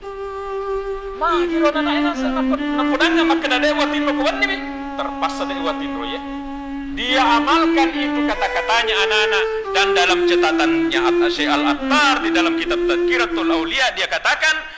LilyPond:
\new Staff \with { instrumentName = "viola" } { \time 4/4 \tempo 4 = 140 g'2. f'8 e'8 | d'4 c'4 d'4 e'4 | d'2 cis'2~ | cis'1~ |
cis'8 d'4 e'4 d'4 b'8~ | b'8 a'2 g'4 f'8~ | f'8 e'4 f'4 d'4 c'8 | d'8 e'4 f'4. e'4 | }